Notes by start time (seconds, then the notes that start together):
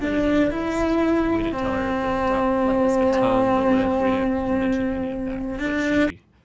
0.00 D4
0.50 E4
1.52 C4
5.58 D4